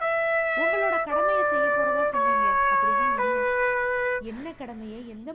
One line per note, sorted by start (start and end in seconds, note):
0.00 1.05 E5
1.10 2.13 D5
2.13 3.18 C#5
3.18 4.23 B4